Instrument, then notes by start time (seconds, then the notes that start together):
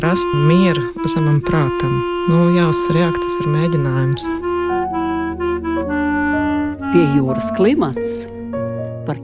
clarinet
0.00 F4
0.93 E4
1.40 F4
4.20 E4
4.40 F4
4.90 E4
5.36 F4
5.60 E4
5.85 D4
6.76 C#4
7.23 A3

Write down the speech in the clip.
rast mieru savam prātam. Nu, jāuzsver, jā, tas ir mēģinājums. Pie jūras klimats par